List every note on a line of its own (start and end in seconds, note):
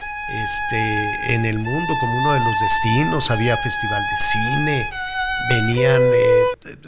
0.00 1.64 G#5
1.64 3.28 A5
3.28 4.91 G#5
4.91 5.73 F#5
5.76 6.54 B4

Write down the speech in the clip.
este, en el mundo como uno de los destinos, había festival de cine, venían, eh,